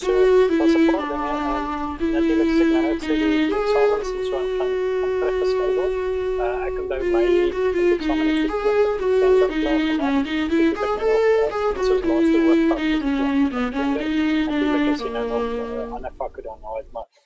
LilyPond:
\new Staff \with { instrumentName = "viola" } { \time 4/4 \tempo 4 = 120 fis'4 e'4 d'2 | e'2 dis'4 gis'4 | fis'1~ | fis'2 f'4 fis'8 f'8 |
dis'4 gis'4 fis'4 dis'4 | cis'8 dis'8 e'8 gis'8 a'4 gis'8 fis'8 | e'4. dis'8 cis'4 b8 cis'8 | dis'4 d'4 ais2 | }